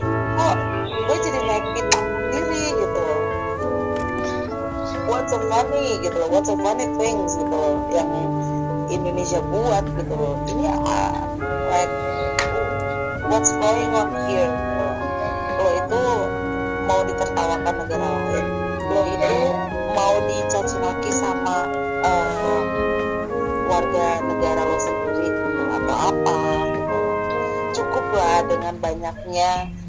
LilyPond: <<
  \new Staff \with { instrumentName = "trumpet" } { \time 4/4 \tempo 4 = 67 a'4 cis''4 b'4 cis''4 | d''4 e''2 fis''4~ | fis''1~ | fis''8. f''2 fis''4 gis''16~ |
gis''4.~ gis''16 fis''2~ fis''16 | gis''4 ais''4 gis''4 fis''4 | f''4 dis''4 cis''4 c''4 | ais'4 dis''4 c''4 ais'8 c''16 cis''16 | }
  \new Staff \with { instrumentName = "horn" } { \time 4/4 e'4 a'4 b'4. a'8 | gis'8 fis'8 e'4 a'2~ | a'1~ | a'8. cis''2 a'4 dis''16~ |
dis''8. cis''4 ais'2~ ais'16 | cis''2 c''4 ais'4 | gis'2~ gis'8 g'8 gis'4~ | gis'4 g'4 gis'2 | }
  \new Staff \with { instrumentName = "trombone" } { \time 4/4 cis'4 e'2. | d'4 cis'2 d'4~ | d'2.~ d'16 a16 d'8~ | d'8. gis'2 fis'4~ fis'16~ |
fis'8. f'4 cis'2~ cis'16 | gis'4 fis'4 dis'4 cis'4~ | cis'4 c'4 cis'4 dis'4~ | dis'8 cis'16 c'16 ais8 dis'4. f'8 cis'8 | }
  \new Staff \with { instrumentName = "tuba" } { \time 4/4 a,4 a4 gis4 a4 | b4 cis'4 a4 d'4~ | d'4 d2~ d8. d'16~ | d'8. cis'2 d'4 b16~ |
b8. cis'4 fis2~ fis16 | f4 dis8 f8 fis8 gis8 ais8 c'8 | cis'4 gis4 ais4 c'8 cis'8 | dis'4 dis4 gis8 ais8 cis'8 ais8 | }
>>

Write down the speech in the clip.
kok gue jadi naik pitam sendiri gitu what's a funny gitu loh what's a funny things gitu loh yang Indonesia buat gitu loh. Ini uh, like what's going on here gitu. Loh lo itu mau ditertawakan negara lain. Lo itu mau dicaci maki sama uh, warga negara lo sendiri gitu atau apa gitu. Loh cukuplah dengan banyaknya